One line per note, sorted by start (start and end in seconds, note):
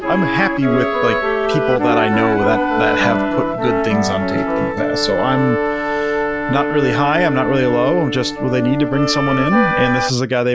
0.00 0.58 C#3
0.00 0.60 E4
0.00 0.59 G#4
0.00 0.60 C#5
0.58 0.88 C#4
0.58 1.20 G#4
0.58 1.49 C#5
0.58 1.76 E5
0.92 1.21 B3
1.20 1.76 A3
1.20 1.80 G4
1.49 1.78 B4
1.76 2.06 D4
1.76 2.10 F#4
1.76 2.36 A4
1.76 2.95 F#5
2.10 2.38 C#4
2.10 2.37 E4
2.36 2.68 B3
2.36 3.56 D4
2.36 3.55 B4
2.68 2.98 A3
2.98 3.28 G3
2.98 4.75 E5
3.29 3.56 E3
3.56 3.85 A3
3.56 3.87 C#4
3.56 8.91 A4
3.88 4.17 G3
3.88 4.13 B3
4.13 4.44 F#3
4.13 4.73 C#4
4.44 4.74 E3
4.75 8.32 D3
4.75 8.91 D4
4.75 9.50 F#5
8.34 9.22 D4
8.91 9.50 A4
8.91 10.10 D5
9.22 9.50 C#4
9.50 10.10 B3
9.50 10.10 B4
9.50 10.09 G5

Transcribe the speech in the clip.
I'm happy with like people that I know that that have put good things on tape in the past. So I'm not really high. I'm not really low. I'm just well, they need to bring someone in, and this is a guy they